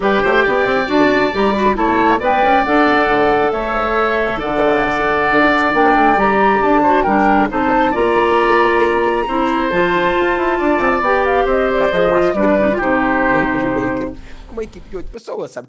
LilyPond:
<<
  \new Staff \with { instrumentName = "flute" } { \time 4/4 \tempo 4 = 136 g''2 a''4 ais''8 b''8 | a''4 g''4 fis''2 | e''2 fis''2~ | fis''4 g''4 ais''4 a''4 |
g''4 a''4 ais''2~ | ais''2 a''2~ | a''4 g''8 f''8 dis''8 d''8 dis''4 | d''4 c''2. | }
  \new Staff \with { instrumentName = "oboe" } { \time 4/4 b'8 c''8 d''2. | cis''4 d''2. | cis''2 d''2~ | d''2.~ d''8 c''8 |
ais'4 c''4 d''2~ | d''4 c''2. | d''2 c''2 | b'4 g'2. | }
  \new Staff \with { instrumentName = "clarinet" } { \time 4/4 g'2 fis'4 g'8 fis'8 | e'4 b'4 a'2~ | a'1~ | a'4 d'4 g'4. fis'8 |
d'4 dis'4 f'2~ | f'4 e'4 f'2~ | f'4 g'2 gis'8 f'8 | d'8 dis'16 f'16 dis'2. | }
  \new Staff \with { instrumentName = "bassoon" } { \time 4/4 g8 a8 b8 c'8 d'4 g4 | a4 b8 cis'8 d'4 d4 | a2 d2 | d'4 ais8 a8 g4 d'4 |
g4 c'4 ais2~ | ais4 c'4 f4 f'8 e'8 | d'8 c'8 b4 c'4 f4 | g4 c2. | }
>>